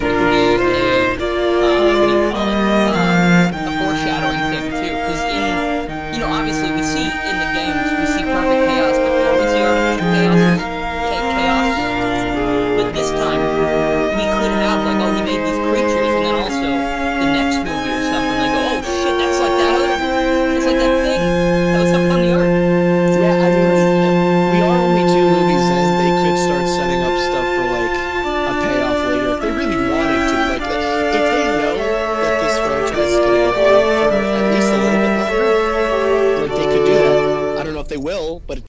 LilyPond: <<
  \new Staff \with { instrumentName = "violin" } { \time 4/4 \tempo 4 = 51 ais'8 c''8 d''4 dis''8 f''8 g''4 | f''4 g''2. | f''8 g''16 gis''16 f''2 dis''4~ | dis''4 c''4 f''4 gis''4 |
g''4. gis''4. a''4~ | a''1~ | a''4. g''8 f''4 e''4 | d''4 e''2 d''4 | }
  \new Staff \with { instrumentName = "violin" } { \time 4/4 f'4 ais'2.~ | ais'2. c''4~ | c''8 gis'8 ais'4. gis'8 g'4 | ais'4 gis'2. |
cis''4 c''2.~ | c''1 | d''4 e''4 d''4 cis''4 | d''2 cis''4 a'4 | }
  \new Staff \with { instrumentName = "viola" } { \time 4/4 d'8 dis'8 f'4 ais4 dis'4~ | dis'8 d'8 dis'2.~ | dis'4. c'8 d'4 ais4 | dis'2 cis'4 dis'4 |
f'4 e'4 f'2~ | f'1~ | f'4 e'4 a'4.~ a'16 g'16 | f'8 g'16 a'16 ais'4 a'8 g'8 fis'4 | }
  \new Staff \with { instrumentName = "cello" } { \time 4/4 ais,4 ais8 gis8 g8 f8 dis4 | ais4 dis4 dis'8 d'8 c'8 ais8 | gis8 f8 ais4 ais,4 dis4 | g4 gis4 cis'4 c'4 |
ais4 c'4 f2~ | f2. f'4 | d'4 cis'4 d'4 a4 | ais8 a8 g4 a4 d4 | }
>>